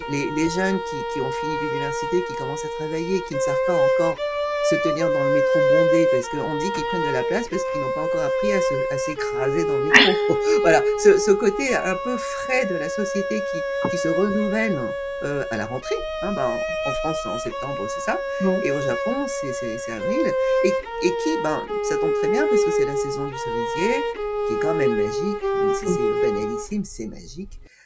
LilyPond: \new Staff \with { instrumentName = "violin" } { \time 4/4 \tempo 4 = 72 ais'1 | c''4 d''4 c''4. ais'8~ | ais'4 c''2 gis'4~ | gis'2 cis''2~ |
cis''2. dis''4~ | dis''4 cis''2. | c''4 ais'4 gis'2 | ais'4 gis'4. g'8 gis'4 | }